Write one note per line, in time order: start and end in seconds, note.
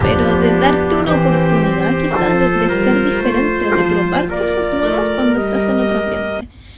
0.00 1.04 F3
0.00 1.07 B3
0.00 1.06 D4
0.00 1.07 G4
1.05 2.12 E3
1.05 2.15 C4
1.05 2.13 G4
1.05 4.29 C5
2.15 2.67 F3
2.15 5.34 F4
2.15 2.68 A4
2.67 3.18 G3
2.67 3.22 A#4
3.18 3.72 A3
3.18 4.28 C5
3.75 4.29 F3
4.28 4.82 A#3
4.28 6.41 A#4
4.28 5.36 D5
4.82 5.34 A3
5.34 6.41 G3
5.34 6.41 G4
5.34 6.41 D#5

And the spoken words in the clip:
pero de darte una oportunidad quizás de, de ser diferente o de probar cosas nuevas cuando estás en otro ambiente.